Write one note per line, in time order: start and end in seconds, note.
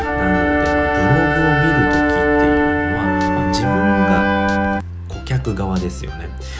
0.00 4.80 D4
0.00 1.82 D4
0.00 3.60 A4
0.00 3.02 F#5
1.83 3.01 D3
3.01 3.61 F#3
3.01 3.61 A5
3.61 4.80 G3
3.61 4.80 B4
3.61 4.80 G5